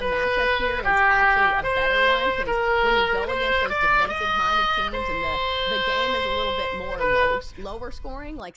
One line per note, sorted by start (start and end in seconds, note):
0.00 0.82 B4
0.84 1.63 G4
1.63 2.45 C5
2.46 3.27 A#4
3.27 3.68 C5
3.69 4.08 D5
4.08 4.90 D#5
4.92 6.98 C5
6.99 7.40 B4